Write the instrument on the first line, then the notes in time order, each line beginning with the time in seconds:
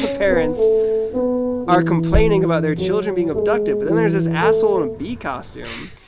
tuba
0.00 C#4
0.29 B3
0.57 A3
1.13 B3
1.66 E3
2.78 F#3
3.34 G#3
3.85 E3
4.40 A3